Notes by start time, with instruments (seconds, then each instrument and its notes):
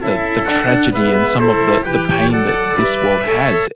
0.00 tuba C#4, cello E4, oboe A4, trumpet E5
0.44 cello D4, tuba D4, trumpet F#5
0.91 tuba G#3, cello B3, oboe B4, trumpet E5
1.37 tuba A3, cello E4, oboe A4, trumpet C5
1.82 tuba E3, cello G4, oboe B4, trumpet G5
2.10 oboe C#5
2.30 tuba F#3, cello A4, oboe D5, trumpet F#5
2.76 tuba G3, cello B4, trumpet E5
3.25 tuba A3, cello A4, oboe C#5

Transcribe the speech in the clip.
the, the tragedy and some of the, the pain that this world has,